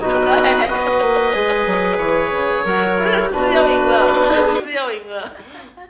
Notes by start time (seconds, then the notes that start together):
0.00 B2 D#4 F#4 B4
0.65 B3 F#4 B4 D#5
1.01 A#3
1.34 G#3 G#4
1.66 F#3
1.97 E3 C#5
2.31 C#3
2.64 F#3 F#4 A#4
2.98 E4
3.32 B2 D4 F#4 B4
3.95 B3
4.32 G#4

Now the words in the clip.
对，生生世世又赢了，生生世世又赢了，